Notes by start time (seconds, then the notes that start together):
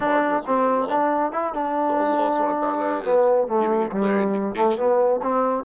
0.00 D4
0.46 C4
0.88 D4
1.32 E4
1.53 D4
3.04 B3
3.47 A3
3.92 G3
4.55 A3
4.76 B3
5.22 C4